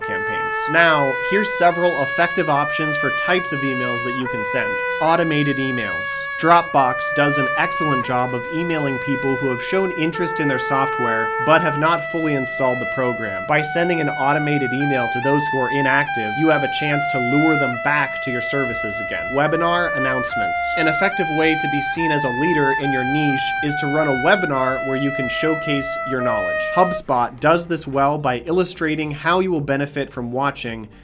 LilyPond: \new Staff \with { instrumentName = "trumpet" } { \time 4/4 \tempo 4 = 71 a'4 b'4 cis''4 d''4 | cis''4 b'4 cis''2 | d''4 cis''8 b'2~ b'8 | a'2 e''2 |
fis''4. g''8 a''4 g''4 | f''4 e''2 d''4 | f''4 g''4 a''4 g''4 | fis''4 e''2 dis''4 | }